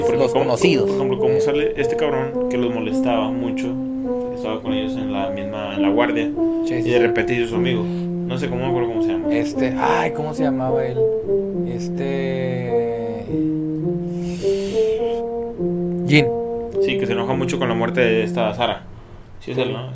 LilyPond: \new Staff \with { instrumentName = "tuba" } { \time 4/4 \tempo 4 = 104 ais4 g4 a4 ais4 | b4 c'2 b4 | c'4 cis'4 d'4 e'4 | f'4 f2 f'8 e'8 |
d'8 c'8 ais4 c'8 ais8 a8 g8 | f2 ais4 dis4 | f4 g8 a8 ais4 f4 | ais4 g4 f2 | }